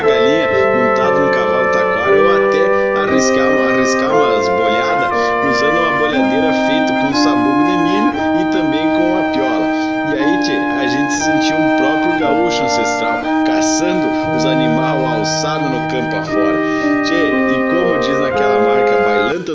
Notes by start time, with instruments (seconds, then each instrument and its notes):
0.00 tuba A3, trombone A4, horn C5, trumpet E5
0.51 tuba G3
1.01 tuba F#3, trumpet D5
2.03 tuba G3, trombone G4, horn B4
3.06 tuba C4, horn C5, trumpet D#5
4.08 tuba A3, trombone F4, trumpet F5
5.10 tuba A#3, horn A#4, trumpet D5
6.11 tuba C4, trombone D#4, trumpet G5
7.11 tuba D4, trombone F4, trumpet G#5
8.13 tuba D#4, trombone D#4, trumpet G5
10.17 tuba D4, trombone F4, trumpet G#5
11.18 trombone D#4, tuba D#4, trumpet G5
12.20 tuba A#3, trombone D4, trumpet F5
13.21 tuba D#4, trombone D#4, trumpet G5
14.23 tuba D#3
16.26 tuba D#4, trombone G4, trumpet D#5
16.80 tuba D4
17.29 tuba C4, horn C5
17.80 tuba A#3
18.30 tuba G#3, trombone G#4, trumpet F5